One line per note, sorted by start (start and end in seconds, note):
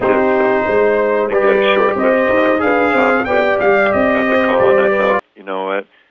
0.00 0.65 C4
0.00 1.31 D#4
0.00 0.65 G4
0.00 1.31 C5
0.65 1.30 G#3
0.65 1.30 C5
1.30 1.95 G3
1.30 2.58 G4
1.30 1.95 B4
1.30 1.97 D5
1.95 2.27 C4
1.95 2.62 C5
1.95 2.61 D#5
2.29 2.61 D#4
2.58 2.93 D4
2.58 3.23 G#4
2.58 2.92 B4
2.58 3.25 F5
2.92 3.26 C4
2.92 3.25 C5
3.25 3.58 B3
3.25 5.07 G4
3.25 4.24 D5
3.25 3.57 G5
3.60 3.93 G3
3.60 3.92 F5
3.92 4.59 C4
3.92 4.57 D#5
4.25 4.89 C5
4.58 5.19 G3
4.58 5.19 D5
4.89 5.19 B4
5.07 5.19 F4